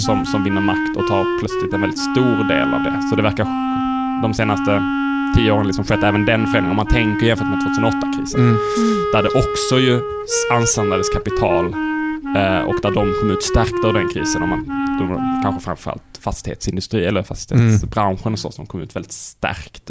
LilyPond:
\new Staff \with { instrumentName = "clarinet" } { \time 4/4 \tempo 4 = 123 c'8 cis'8 dis'4 f'4 fis'8 dis'8 | cis'2. c'4~ | c'4 cis'2. | dis'4 cis'4 dis'4 cis'4~ |
cis'4 gis'2.~ | gis'4 ais'4 gis'4 fis'8 f'8 | dis'4 cis'8 dis'8 f'16 fis'16 gis'4 fis'8 | f'4 dis'4 cis'4 c'4 | }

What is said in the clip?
som, som vinner makt och tar plötsligt en väldigt stor del av det. Så det verkar de senaste tio åren liksom skett även den förändringen. Om man tänker jämfört med 2008-krisen. Mm. Där det också ju ansamlades kapital eh, och där de kom ut stärkta av den krisen. Om man, de, kanske framförallt fastighetsindustri eller fastighetsbranschen och så som kom ut väldigt stärkt